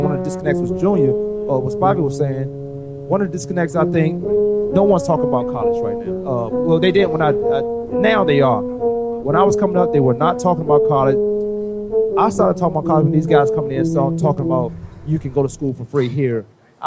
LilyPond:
\new Staff \with { instrumentName = "tuba" } { \time 4/4 \tempo 4 = 131 fis4 f8 fis8 gis2 | cis1~ | cis16 f4 gis4 cis'4 b8.~ | b16 ais4 fis4 b4 ais8 gis16~ |
gis16 ais4 b2 ais8.~ | ais16 gis4 ais4 b4 a8. | gis2 a8 g8 fis4 | e4 a4 e4 fis8 e8 | }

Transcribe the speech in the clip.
One of the disconnects was Junior, or what Spivey was saying. One of the disconnects, I think, no one's talking about college right now. Uh, well, they didn't when I, I. Now they are. When I was coming up, they were not talking about college. I started talking about college when these guys coming in, so talking about you can go to school for free here.